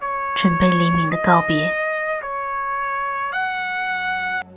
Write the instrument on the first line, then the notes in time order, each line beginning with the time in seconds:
trumpet
0.00 C#5
1.10 D#5
2.22 C#5
3.32 F#5